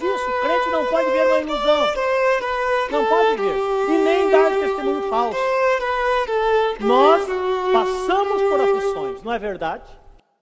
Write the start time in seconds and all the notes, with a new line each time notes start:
0.00 B4
0.94 C5
1.48 D5
1.95 C5
2.41 B4
2.91 A4
3.37 G4
5.31 C5
5.80 B4
6.26 A4
6.80 G4
7.27 F#4
8.22 G4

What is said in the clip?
disso. O crente não pode ver uma ilusão. Não pode ver. E nem dar testemunho falso. Nós passamos por aflições, não é verdade?